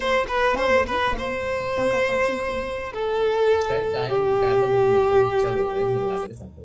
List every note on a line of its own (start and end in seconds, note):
0.00 0.26 C5
0.28 0.57 B4
0.57 0.86 C5
0.86 1.15 B4
1.18 2.93 C5
2.93 4.08 A4
4.08 6.26 G4